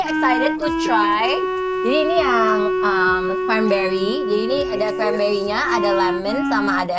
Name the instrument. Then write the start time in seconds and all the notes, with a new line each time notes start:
clarinet
0.04 D#4
0.59 E4
1.18 F#4
5.64 F4
6.24 C#4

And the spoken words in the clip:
excited to try? Jadi ini yang um, cranberry. Jadi ini ada cranberry-nya, ada lemon, sama ada